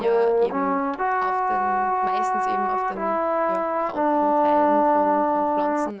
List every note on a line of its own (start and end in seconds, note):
0.00 0.49 A#3
0.50 0.98 C#4
0.98 2.95 F#4
2.95 3.93 E4
3.93 5.90 D4